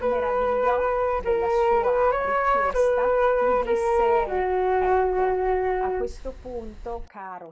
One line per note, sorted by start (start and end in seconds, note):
0.00 1.21 B4
1.24 1.83 A#4
1.83 2.11 B4
2.11 2.72 C#5
2.73 3.64 B4
3.65 4.26 A#4
4.26 6.08 F#4